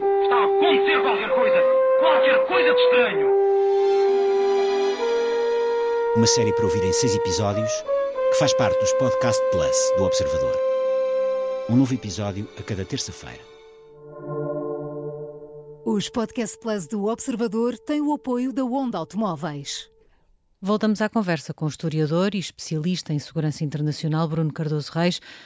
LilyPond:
\new Staff \with { instrumentName = "horn" } { \time 4/4 \tempo 4 = 96 g'2 c''2 | b'4 g'2. | ais'1 | dis''8 cis''8 c''2.~ |
c''2. a'4~ | a'1~ | a'1~ | a'1 | }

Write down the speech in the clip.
está a acontecer qualquer coisa! Qualquer coisa de estranho! Uma série para ouvir em seis episódios que faz parte dos Podcast Plus do Observador. Um novo episódio a cada terça-feira. Os Podcast Plus do Observador têm o apoio da Onda Automóveis. Voltamos à conversa com o historiador e especialista em segurança internacional Bruno Cardoso Reis.